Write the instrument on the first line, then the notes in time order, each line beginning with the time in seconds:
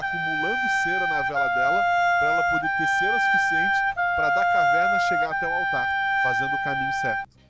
clarinet
0.00 G5
1.34 F5
2.61 G5
3.96 F5
5.29 G5